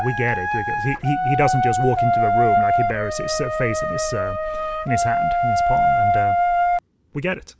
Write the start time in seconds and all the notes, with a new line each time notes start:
0.00 G#5
1.02 F#5
1.95 F5
2.93 D#5
4.86 F5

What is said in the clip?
We get it because he he, he doesn't just walk into a room like he buries his uh, face in his uh, in his hand in his palm, and uh, we get it.